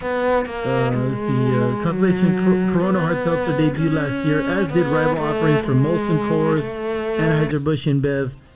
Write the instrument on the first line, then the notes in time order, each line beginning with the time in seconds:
cello
0.01 B3
0.45 A#3
0.94 G#3
1.87 F#3
2.80 B3
3.77 C#4
4.69 B3
5.17 A3
5.63 G#3
6.56 A3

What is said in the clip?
Uh, let's see. Uh, Constellation Cor- Corona Hard Seltzer debuted last year, as did rival offerings from Molson Coors, Anheuser-Busch InBev.